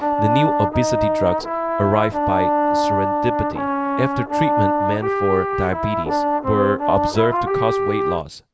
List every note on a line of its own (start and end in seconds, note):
0.00 0.71 D4
0.71 1.43 D#4
1.44 2.12 E4
2.12 3.55 D4
3.56 4.28 C#4
4.28 5.00 D4
5.01 5.70 G4
5.70 6.06 E4
6.07 6.42 D4
6.42 6.78 C4
6.78 7.13 D4
7.15 7.31 E4
7.31 7.46 F4
7.46 8.17 G4